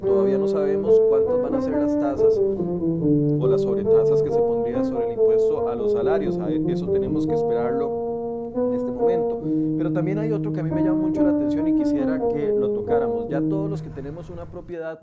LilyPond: \new Staff \with { instrumentName = "tuba" } { \time 4/4 \tempo 4 = 140 g2 a4 b8 c'8 | d'4 a8 g8 f8 e8 d4 | g4 a4 ais4 c'8 ais8 | a4 ais8 gis8 g8 f8 dis8 f8 |
g8 dis8 ais2. | b4 ais4 dis2~ | dis4 dis'4 d'4 dis'8 d'8 | c'8 ais8 gis4 ais4 dis4 | }